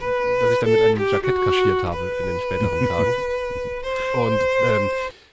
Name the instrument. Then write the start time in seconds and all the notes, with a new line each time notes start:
violin
0.00 B4
0.64 A4
0.98 G4
1.23 F#4
1.92 B4
3.82 C5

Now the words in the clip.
dass ich dann mit einem Jackett kaschiert habe in den späteren Tagen. und ähm,